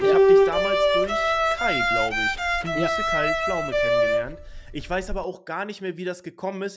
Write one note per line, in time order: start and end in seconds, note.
0.00 0.52 G4
0.52 1.05 D5
1.08 1.57 E5
1.57 2.10 F5
2.10 2.37 G5
2.37 2.63 F5
2.65 3.71 E5
3.71 4.24 D5